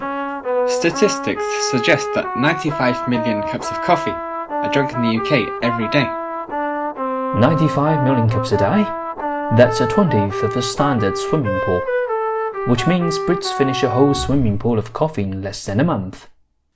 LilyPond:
\new Staff \with { instrumentName = "trombone" } { \time 4/4 \tempo 4 = 134 cis'4 b4 cis'4 gis'4~ | gis'4 fis'4 e'4 dis'4 | e'2 d'4 e'8 g'8~ | g'8 f'8 e'4. d'4 c'8~ |
c'4. d'4 c'8 d'8 e'8~ | e'8 d'4 a'4 d'8 g'4 | fis'8 g'4 c''4 b'8 a'4 | g'8 fis'8 g'4 fis'2 | }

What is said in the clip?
Statistics suggest that 95 million cups of coffee are drunk in the UK every day. 95 million cups a day? That's a twentieth of the standard swimming pool. Which means Brits finish a whole swimming pool of coffee in less than a month.